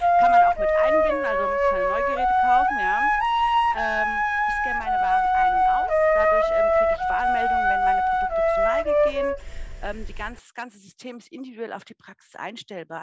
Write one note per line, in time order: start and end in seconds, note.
0.00 0.54 F5
0.56 1.09 D#5
1.09 2.16 C#5
2.16 2.68 F#5
2.68 3.20 G#5
3.20 3.74 A#5
3.75 4.82 G#5
4.83 5.88 F#5
5.88 6.42 D#5
6.42 6.95 E5
6.97 8.30 F#5
8.30 8.83 E5
8.84 9.11 D5
9.12 9.39 C#5